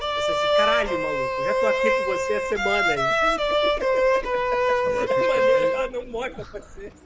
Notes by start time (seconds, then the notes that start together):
0.00 D5
0.86 C5
2.56 F5
2.96 E5
3.38 D5
3.80 C5
4.24 B4
5.06 C5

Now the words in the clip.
Essa assim, caralho, maluco, eu já tô aqui com você há semanas. Agora, a É crítica, maneiro mais, que ela não mostra paciência.